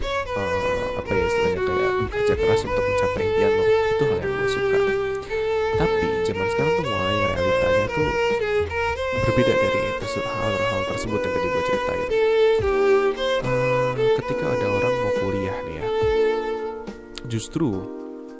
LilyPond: \new Staff \with { instrumentName = "violin" } { \time 4/4 \tempo 4 = 114 cis''8 b'4. ais'4 fis'4 | gis'8 a'8 b'4 a'2 | g'2 a'2 | ais'4 cis''4 c''4 ais'4 |
gis'8 ais'8 c''2 cis''4~ | cis''4 b'2 a'4 | g'4 c''8 b'4 a'8 b'4~ | b'2 a'2 | }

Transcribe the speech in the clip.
uh, apa ya istilahnya kayak bekerja keras untuk mencapai impian lo itu hal yang gue suka. Tapi zaman sekarang tuh mulai realitanya tuh berbeda dari hal-hal tersebut yang tadi gue ceritain. Uh, ketika ada orang mau kuliah nih ya justru